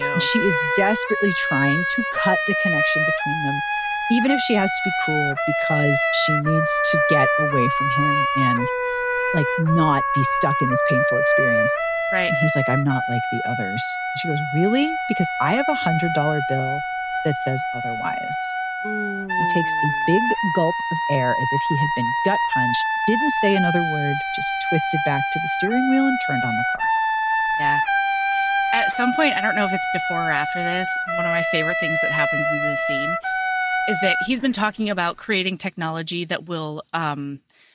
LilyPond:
\new Staff \with { instrumentName = "trumpet" } { \time 4/4 \tempo 4 = 56 b'4 cis''4 dis''4 gis''4 | fis''4 e''4 d''4 cis''4 | b'4 cis''4 d''4 e''4 | fis''1~ |
fis''2 a''4 ais''4~ | ais''4 a''4 g''2 | fis''4 a''4 g''4 fis''4~ | fis''4 e''2 fis''4 | }